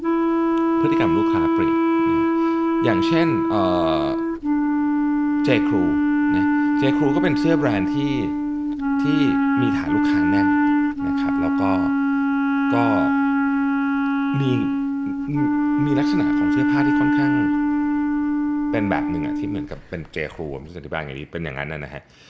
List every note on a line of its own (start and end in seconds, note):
0.00 4.36 E4
4.42 8.77 D4
8.77 9.84 C#4
9.84 10.93 D4
10.94 15.31 C#4
15.31 19.67 D4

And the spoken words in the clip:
พฤติกรรมลูกค้าเปลี่ยนนะอย่างเช่นเจครูนะเจครูก็เป็นเสื้อแบรนด์ที่ที่มีฐานลูกค้าแน่นนะครับแล้วก็ก็มีมีลักษณะของเสื้อผ้าที่ค่อนข้างเป็นแบบหนึ่งอะที่เหมือนกับเป็นเจครูผมจะอธิบายอย่างนี้เป็นอย่างนั้นนะฮะ